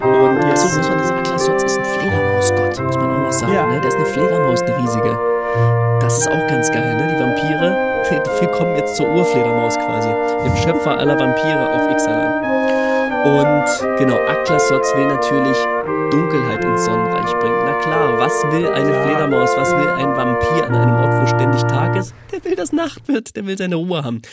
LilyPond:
<<
  \new Staff \with { instrumentName = "trumpet" } { \time 4/4 \tempo 4 = 87 c''2 d''2 | c''2. d''4~ | d''4 g''2. | f''1 |
g''2 gis''4 g''8 f''8 | dis''4 f''8 dis''8 d''4 c''4~ | c''4 d''2 dis''4 | f''4 d''4 ais'2 | }
  \new Staff \with { instrumentName = "horn" } { \time 4/4 g'8 f'8 g'2~ g'8 f'8 | e'4 a'8 ais'8 c''4 ais'4~ | ais'2. c''4~ | c''4 ais'2.~ |
ais'2 c''4 d''4 | c''2 ais'2 | a'4 ais'2. | c''4 ais'4 f'2 | }
  \new Staff \with { instrumentName = "trombone" } { \time 4/4 dis'8 d'8 c'2 b4 | c'4 f'2.~ | f'4 dis'2.~ | dis'4 d'2. |
dis'2. d'4 | g'4 f'2 g'4 | f'2. g'4 | f'2 d'2 | }
  \new Staff \with { instrumentName = "tuba" } { \time 4/4 c8 d8 dis8 f8 g4 g,4 | c4 f8 g8 a8 f8 ais4 | ais,4 dis4 dis'8 d'8 c'8 ais8 | gis4 ais2. |
dis'4 d'4 c'4 b4 | c'8 ais8 a4 ais4 dis4 | f4 ais4 a4 g4 | a8 f8 ais4 ais,2 | }
>>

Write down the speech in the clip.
Und yes. achso, muss man das, Aklasots ist ein Fledermausgott, muss man auch noch sagen, ja. ne? Der ist eine Fledermaus, eine riesige. Das ist auch ganz geil, ne? Die Vampire, die kommen jetzt zur Urfledermaus quasi, dem Schöpfer aller Vampire auf Ixalan. Und genau, Aklasotz will natürlich Dunkelheit ins Sonnenreich bringen. Na klar, was will eine klar. Fledermaus, was will ein Vampir an einem Ort, wo ständig Tag ist? Der will, dass Nacht wird, der will seine Ruhe haben.